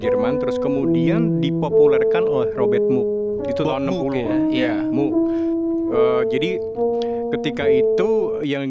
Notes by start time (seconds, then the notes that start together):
0.02 B3
0.81 E3
1.69 A3
2.54 G#3
3.38 C#4
4.24 D#4
5.11 E4
5.91 A3
6.75 A#3
7.60 A3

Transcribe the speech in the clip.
Jerman terus kemudian dipopulerkan oleh Robert Moog. Itu Bob tahun Moog 60. ya? Iya. Moog. Eh, jadi ketika itu yang